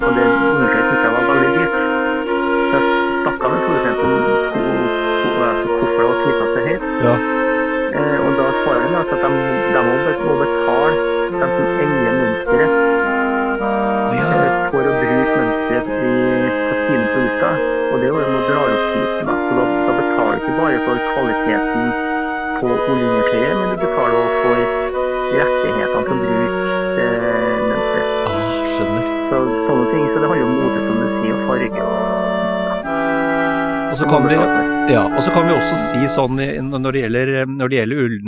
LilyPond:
<<
  \new Staff \with { instrumentName = "clarinet" } { \time 4/4 \tempo 4 = 53 ais'2. dis''4~ | dis''4 cis''4 c''4 cis''4 | c''4 cis''4 c''4 ais'4~ | ais'4 dis''4 c''2 |
dis''4 f''4 g''4 fis''4 | dis''4 e''4 dis''4 cis''4 | d''4 e''4 cis''2 | d''4 e''4 fis''4 e''4 | }
  \new Staff \with { instrumentName = "oboe" } { \time 4/4 f'2 ais'4 a'8 ais'8 | c''4 ais'4 a'4 ais'4 | a'4 ais'4 a'4 f'4 | dis'8 f'8 g'4 gis'2 |
c''4 ais'2. | b'4 cis''4 b'4 ais'4 | b'2 a'2~ | a'4 g'4 fis'4 gis'4 | }
  \new Staff \with { instrumentName = "clarinet" } { \time 4/4 cis'8 dis'8 f'8 dis'8 f'4 fis'4 | f'2 dis'4 f'4~ | f'2. cis'8 c'8 | ais4 dis'2. |
gis'4 f'4 dis'2 | gis'4 fis'2.~ | fis'4 e'2. | a4 cis'4 d'2 | }
  \new Staff \with { instrumentName = "bassoon" } { \time 4/4 ais8 c'8 cis'8 c'8 cis'4 c'8 ais8 | a4 ais4 c'4 cis'8 dis'8 | f'4 ais4 f4 ais8 gis8 | g8 f8 dis4 gis4. ais8 |
c'4 d'4 dis'2 | b4 ais4 b4 fis4 | b8 a8 gis4 a4 g4 | fis4 e4 d4 e4 | }
>>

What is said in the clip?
Og det undertøyet syntes jeg var veldig dyrt. Så jeg snakka med produsenten om altså, hvorfor det var prisa så høyt. Ja. Og da svarer han altså at de, de må betale de som eier mønsteret oh, ja. uh, for å bruke mønsteret på sine produkter. Og det er jo med å dra opp prisen. Da. Så da, da, betaler du ikke bare for kvaliteten på oljeundertøyet, men du betaler også for rettighetene til å bruke det mønsteret. Ah, skjønner. Så sånne ting, så det handler om mote, som du sier, og farge og, og snitt. Og så, kan vi, ja, og så kan vi også mm. si sånn når det gjelder, når det gjelder